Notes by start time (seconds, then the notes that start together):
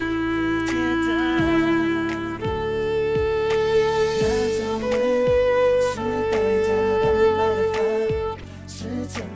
0.00 E4
2.40 A4
4.81 B4
5.96 A4